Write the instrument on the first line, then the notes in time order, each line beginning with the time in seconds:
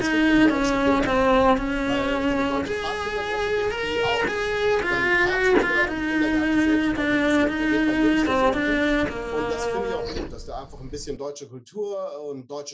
cello
0.00 D#4
0.49 C#4
1.06 C4
1.57 C#4
2.64 G#4
3.71 A#4
4.27 G#4
4.82 F4
5.28 F#4
5.62 F4
5.88 D#4
6.96 D4
7.48 D#4
8.26 C4
8.53 D4
9.08 A#3